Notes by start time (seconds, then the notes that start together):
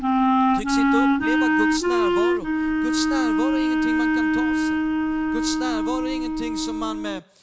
0.00 C4
0.63 C#4
1.19 D#4
1.79 F4
2.41 D#4